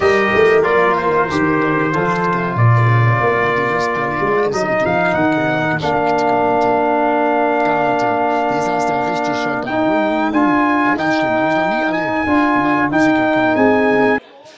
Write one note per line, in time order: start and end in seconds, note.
0.00 0.31 G3
0.00 0.63 G4
0.00 1.94 A#4
0.00 0.62 D#5
0.35 0.65 A3
0.63 1.29 A#3
0.63 1.27 F4
0.63 0.95 D5
0.97 2.57 C5
1.30 1.93 D#3
1.30 1.92 G4
1.92 2.55 F3
1.92 4.50 F4
1.92 2.58 A4
2.55 3.20 A#2
2.55 13.54 A#4
2.55 4.50 D5
3.20 4.17 A#3
4.20 4.52 G#3
4.52 4.84 F#3
4.52 5.80 D#4
4.52 4.85 D#5
4.84 5.14 F3
4.84 5.14 F5
5.14 5.79 D#3
5.14 5.78 F#5
5.80 9.68 A#3
5.80 9.67 D4
5.80 9.66 F5
9.66 10.32 D#4
9.66 10.30 G5
10.32 10.94 D4
10.32 10.97 F4
10.32 10.97 G#5
10.94 12.24 D#4
10.94 12.26 D#4
10.94 11.92 G5
11.92 12.88 G#5
12.26 12.90 D4
12.26 12.91 F4
12.91 14.18 D#4
12.91 13.55 D#4
12.91 13.55 G5
13.55 14.18 C4
13.55 14.18 G#4
13.55 14.18 G#5